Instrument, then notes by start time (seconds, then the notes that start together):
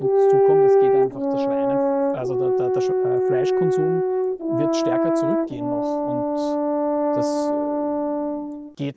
horn
0.00 G4
1.10 C#4
2.21 F#4
4.39 E4
5.49 D4